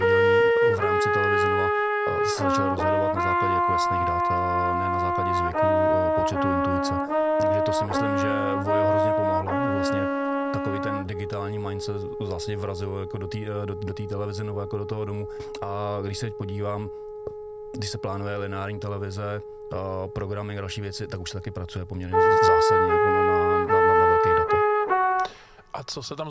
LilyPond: \new Staff \with { instrumentName = "trombone" } { \time 4/4 \tempo 4 = 76 ais'4 gis'2 cis'8 dis'8 | f'2. dis'4 | cis'4 dis'4 cis'4 dis'4 | cis'2 gis'2~ |
gis'1~ | gis'1~ | gis'1 | a'4 gis'4 a'4 gis'8 fis'8 | }